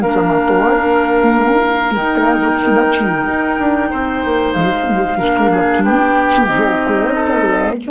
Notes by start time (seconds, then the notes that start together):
0.00 A#3 D4 A#4 F5
1.94 D#4 G5
2.60 D#3
3.25 D#4
3.58 D4
3.90 C4 C5
4.24 A#3
4.52 G#3 F5
5.16 A#3 D4 A#4
5.51 G#4
5.82 B3 G4 G5
6.46 C4 D#4 D#5
7.14 A4